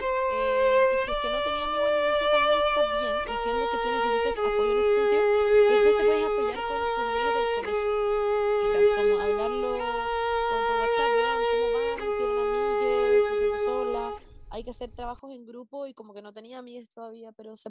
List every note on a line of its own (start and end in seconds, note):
0.00 1.07 C5
1.07 3.25 D5
3.26 4.35 A#4
4.35 6.54 G#4
6.54 7.63 A#4
7.64 9.79 G#4
9.79 11.97 A#4
12.00 14.18 G#4